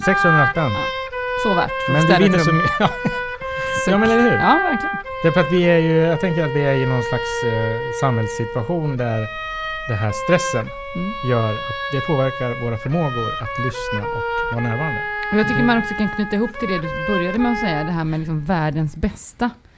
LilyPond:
\new Staff \with { instrumentName = "oboe" } { \time 4/4 \tempo 4 = 107 g'4 c''4 b'4 c''4 | d''4 b'4 c''4 g'4~ | g'4 c''4 ais'2~ | ais'1 |
dis''2 c''4 cis''4~ | cis''2. dis''4 | cis''8 b'8 ais'4 gis'2~ | gis'4. cis''8 c''4 gis'4 | }